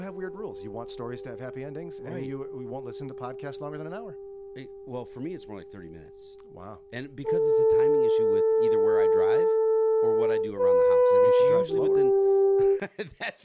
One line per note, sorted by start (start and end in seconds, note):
0.00 7.22 G4
7.24 10.56 A4
10.56 11.67 B4
11.68 12.79 G4